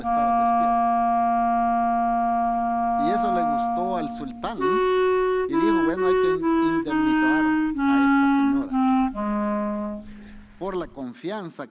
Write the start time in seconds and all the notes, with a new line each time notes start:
0.00 A#3
4.57 F#4
5.48 E4
5.93 F#4
6.38 E4
6.86 D#4
7.73 C#4
8.69 C4
9.11 G#3